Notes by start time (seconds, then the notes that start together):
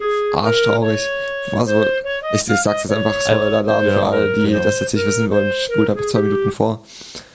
0.00 G#4
0.42 A#4
0.81 C#5
1.65 C5
2.04 C#5
2.22 D#5
2.48 F5
2.65 D#5
2.88 C#5
3.65 C5
4.09 A#4
4.49 C5
4.94 A#4
5.29 C5
5.68 A#4
5.94 G#4
6.12 G4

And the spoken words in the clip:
arschtraurig. War so, ich, ich sag's jetzt einfach Spoiler-Alarm für Genau, alle, die genau. das jetzt nicht wissen wollen, spult einfach zwei Minuten vor.